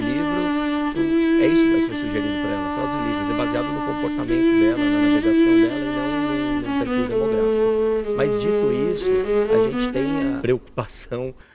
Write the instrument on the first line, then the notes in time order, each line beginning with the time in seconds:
viola
0.00 D4
0.95 E4
1.91 D4
4.28 E4
4.75 D4
5.22 E4
5.69 D4
6.64 C#4
6.85 B3
7.11 A3
8.04 G#3
9.01 F#3
9.24 G#3
9.46 A3
9.72 B3
9.93 C#4